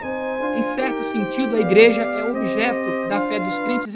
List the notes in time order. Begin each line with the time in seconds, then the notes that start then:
0.00 C4 D#4 C5 G#5
0.39 D4 F4
0.76 D#4 G4 A#4 G5
1.17 C5
1.56 B3 D5 F5
2.31 C4 C5 D#5
3.09 D4 F4 F5
3.48 B4